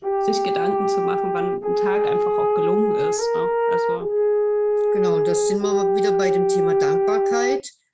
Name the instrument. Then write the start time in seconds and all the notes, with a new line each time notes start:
horn
0.02 G4
1.62 G#4
3.18 A#4
4.00 G#4
5.60 G4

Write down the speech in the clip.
sich Gedanken zu machen, wann ein Tag einfach auch gelungen ist. Ne? Also genau, das sind wir wieder bei dem Thema Dankbarkeit.